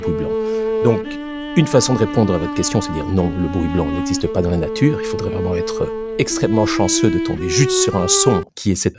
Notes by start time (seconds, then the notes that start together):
0.00 A3
1.04 D4
3.17 C#4
4.23 A3
6.30 E4
7.37 F#4
7.90 G4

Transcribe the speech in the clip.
bruit blanc. Donc, une façon de répondre à votre question, c'est dire non, le bruit blanc n'existe pas dans la nature. Il faudrait vraiment être extrêmement chanceux de tomber juste sur un son qui est cette